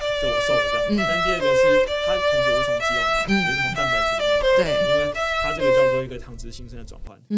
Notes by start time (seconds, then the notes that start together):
0.00 D5
0.97 E5
1.40 C5
1.87 D5
2.79 E5
3.28 G5
3.75 E5
4.19 D5
4.41 C5
4.66 D5
5.14 E5
5.59 C5